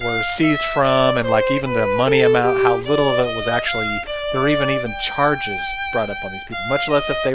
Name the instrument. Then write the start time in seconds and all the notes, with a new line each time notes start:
violin
0.00 F5
0.42 E5
0.82 D5
1.22 C5
1.65 B4
2.05 A4
2.42 G4
2.85 D5
3.23 D#5
3.64 F5
4.06 D5
4.85 G5
6.51 F5
6.89 D#5